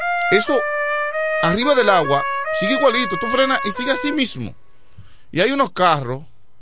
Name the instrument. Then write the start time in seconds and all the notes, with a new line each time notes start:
trumpet
0.00 F5
0.46 D5
1.12 D#5
1.61 B4
2.03 C#5
2.44 D#5
2.87 C#5
3.75 B4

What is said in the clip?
eso arriba del agua sigue igualito, tú frenas y sigue así mismo. Y hay unos carros